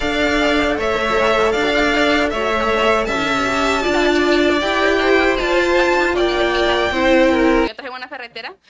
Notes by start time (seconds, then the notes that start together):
0.00 D4 A4 D5 F5
0.77 A3 C#5 E5
1.51 D4 D5 F5
2.29 A3 C#5 E5
3.04 C#4 E5 A5
3.45 G4
3.82 D4 F4 D5
4.60 E4 G4 G5
5.00 C5
5.38 F4 A5
6.16 A#3 D5 G5
6.91 C4 E4 C5
7.31 A#4